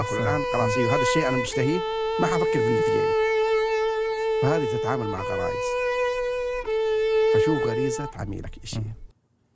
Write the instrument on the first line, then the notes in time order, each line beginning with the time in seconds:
violin
0.00 B4
1.51 A4
5.18 B4
6.65 A4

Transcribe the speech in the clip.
آكل الآن خلاص أيوه هذا الشيء أنا بشتهيه ما حفكر في اللي في جيبي فهذه تتعامل مع غرائز فشوف غريزة عميلك إيش هي